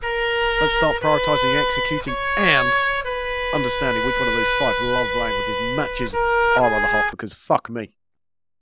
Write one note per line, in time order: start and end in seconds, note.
0.02 1.01 A#4
1.01 2.02 B4
2.07 3.04 C#5
3.04 6.09 B4
6.12 6.61 A#4
6.61 7.12 G#4